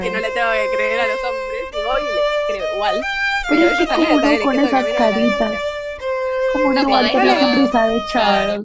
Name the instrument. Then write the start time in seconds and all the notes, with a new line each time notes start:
violin
0.00 C5
1.72 D5
2.59 D#5
3.02 G5
3.43 F5
3.85 D#5
4.27 D5
6.00 C5
6.87 D5
7.71 D#5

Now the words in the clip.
que no le tengo que creer a los hombres y voy y les creo igual, Pero pero es que ellos también como están no con esas camino de la demencia. caritas. Como No no ante la no. sonrisa de Claro.